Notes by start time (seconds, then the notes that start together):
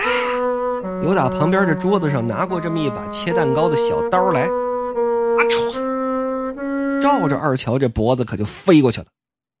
0.02 B3
0.81 F#3
2.47 G#3
3.29 A#3
4.12 B3
4.94 A#3
5.72 C4
6.55 C#4